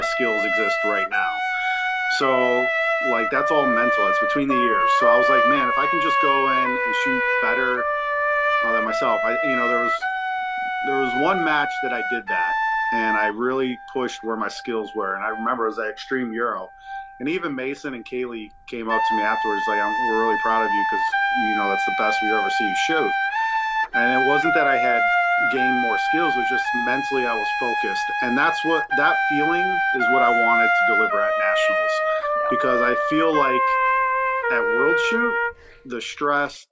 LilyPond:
\new Staff \with { instrumentName = "trumpet" } { \time 4/4 \tempo 4 = 54 e''4 fis''4 e''4 d''4 | cis''8 d''8 cis''4 b'4 d''4 | e''4 fis''2 a''4 | g''1~ |
g''4 a''2 g''4~ | g''4 a''8 g''8 f''4 g''4 | gis''2 g''4 f''4 | dis''4 d''4 c''4 ais'4 | }